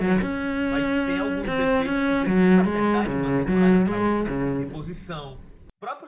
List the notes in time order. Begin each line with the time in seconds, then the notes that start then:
0.00 F#3
0.21 C#4
1.46 C4
1.85 C#4
2.26 F#3
2.64 G#3
3.06 C#3
3.47 F#3
3.86 G#3
4.28 C#3